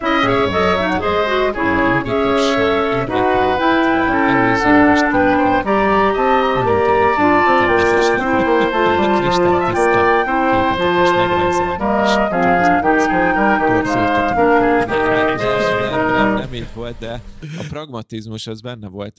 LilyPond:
<<
  \new Staff \with { instrumentName = "flute" } { \time 4/4 \tempo 4 = 117 e''4 dis''8 e''16 fis''16 dis''4 cis''4 | e''2 fis''4 g''4~ | g''4 fis''4 g''4 ais''4 | a''8 ais''16 a''16 ais''4 a''4 g''4~ |
g''4 a''2 g''4~ | g''4 a''2 dis''4 | f''4 g''2 f''4~ | f''4 dis''2. | }
  \new Staff \with { instrumentName = "oboe" } { \time 4/4 dis''8 cis''4. c''4 gis'4 | cis''2 b'2 | a'2 b'8 c''8 d''4 | dis''4 d''2. |
c''2~ c''8 d''16 e''16 d''4 | c''2. ais'4 | gis'4 g'8 gis'8 ais'8 g'8 c''4 | ais'8 gis'8 g'4 c''4 ais'4 | }
  \new Staff \with { instrumentName = "clarinet" } { \time 4/4 e'8 gis'8 a'8 dis'8 gis'8 fis'8 e'4 | gis'4 a'4 fis'4 e'4~ | e'4 d'2 g'4~ | g'2 f'2 |
e'4 f'2. | e'4 f'2 ais4 | c'8 d'8 dis'2. | d'4 dis'4 gis'4 dis'4 | }
  \new Staff \with { instrumentName = "bassoon" } { \time 4/4 cis'4 fis4 gis4 cis4 | cis'2 dis'4 e'4 | cis'4 d'4 b4 g4 | c'4 ais4 d'8 c'8 ais4 |
c'8 ais8 a8 g8 f4 ais4 | c'4 f2 g4 | f4 dis8 f8 g8 dis8 gis4 | ais4 dis4 gis4. g8 | }
>>